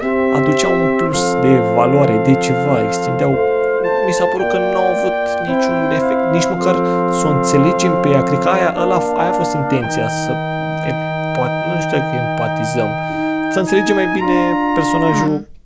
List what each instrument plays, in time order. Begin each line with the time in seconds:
0.00 tuba C4, trombone C4, horn G4, trumpet E5
1.11 tuba F3, horn A4, trumpet F5
3.28 tuba A3, trombone F4, horn C5
3.83 trumpet A5
4.38 tuba A#3, horn D5, trumpet G5
5.46 tuba C4, trombone E4, horn C5
6.00 trumpet F5
6.54 tuba F3, trombone C4, horn A4
8.73 tuba A#3, trombone D4, horn A#4
9.81 tuba D#3, trombone D#4, trumpet G5
13.09 tuba D#4
13.65 trumpet G#5
14.18 tuba D4, trombone F4, trumpet A#5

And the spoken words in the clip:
aduceau un plus de valoare, de ceva, extindeau mi s-a părut că nu au avut niciun efect, nici măcar să o înțelegem pe ea. Cred că aia, ăla, aia a fost intenția, să empat, nu știu dacă empatizăm, să înțelegem mai bine personajul mm.